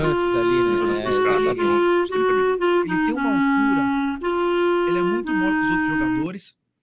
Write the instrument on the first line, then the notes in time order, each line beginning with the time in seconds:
clarinet
0.01 F4
1.02 F#4
1.56 F4
2.09 F#4
2.58 F4
2.86 D#4
3.13 C#4
4.21 F4
5.23 D#4